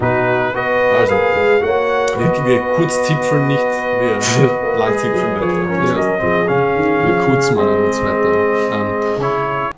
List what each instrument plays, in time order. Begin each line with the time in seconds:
0.00 tuba B2, trombone D#4, horn F#4, trumpet B4
0.53 tuba B3, trombone F#4, horn B4, trumpet D#5
1.07 tuba A#3, trombone G#4, trumpet F5
1.34 tuba G#3
1.61 tuba A#3, trombone F#4, horn C#5, trumpet F#5
2.14 tuba B3, horn B4, trumpet D#5
4.62 tuba A#3
4.84 tuba G#3, trombone G#4
5.13 tuba F#3
5.40 tuba F3, trumpet C#5
5.67 trombone C#4, horn A#4
5.80 horn G#4
5.95 tuba F#3, horn A#4, trumpet D#5
6.18 tuba F3, trombone C4, horn G#4
6.47 tuba C#3, trombone C#4, trumpet F5
6.75 tuba D#3
7.03 tuba F3
7.29 tuba C#3
7.55 tuba G#3, trombone C4, trumpet D#5
9.17 tuba C#3, trombone E4, trumpet C#5